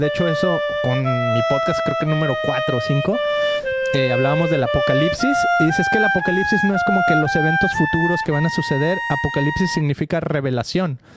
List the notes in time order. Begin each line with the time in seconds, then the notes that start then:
0.01 D5
1.03 E5
2.05 D#5
3.11 D5
3.63 C5
4.64 D5
5.18 F5
5.68 G5
6.20 G#5
6.72 F5
7.24 G5
7.73 A5
8.30 A#5